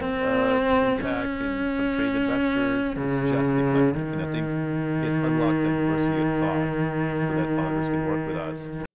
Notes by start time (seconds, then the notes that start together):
0.00 C4
1.01 C#4
2.96 C#3
3.93 D#3